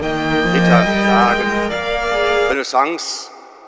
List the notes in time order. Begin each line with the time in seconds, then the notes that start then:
0.00 D#3 A#3 D#5 G5
0.43 F3
0.85 G3 A#4
1.29 G#3
1.69 A#3 D5 F5
2.11 G#4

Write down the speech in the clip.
Ritter schlagen, Renaissance